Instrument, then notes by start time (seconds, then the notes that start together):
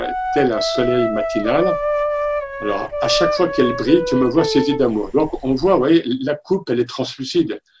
flute
0.00 F#5
0.49 E5
1.44 D5
2.40 C#5
2.91 D5
3.36 C#5
3.86 B4
4.35 A4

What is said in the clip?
tel un soleil matinal alors, à chaque fois qu'elle brille, tu me vois saisie d'amour. Donc, on voit, vous voyez, la coupe, elle est translucide.